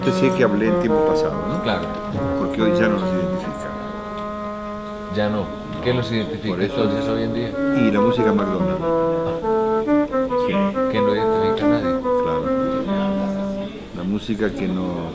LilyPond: \new Staff \with { instrumentName = "bassoon" } { \time 4/4 \tempo 4 = 140 fis4. f8 dis4 gis4~ | gis4 cis4 f4 fis4 | gis1~ | gis2.~ gis8 cis8~ |
cis4. cis'4 b8 a8 gis8 | fis8 e4. a4 d'8 c'8 | b8 g8 c'8 b8 a4 d'8 c'8 | b4 c'4 g2 | }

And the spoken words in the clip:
te sé que hablé en tiempo pasado, ¿no? Claro. Porque hoy ya no nos identifica. Ya no. ¿Qué los identifica Por eso entonces es- hoy en día? Y la música McDonald's. Que no identifica a nadie. Claro. La música que no.